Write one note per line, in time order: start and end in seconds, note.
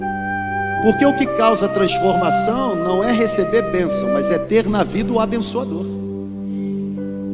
0.00 1.24 G5
1.24 1.56 D5
1.56 1.88 D#5
1.89 2.53 F5
2.54 3.82 D#5
3.84 4.48 D5